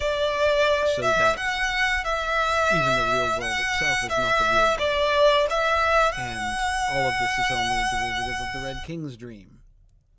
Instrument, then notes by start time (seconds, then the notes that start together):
violin
0.00 D5
1.01 E5
1.36 F#5
2.04 E5
3.40 F#5
4.09 E5
4.78 D5
5.49 E5
6.11 F#5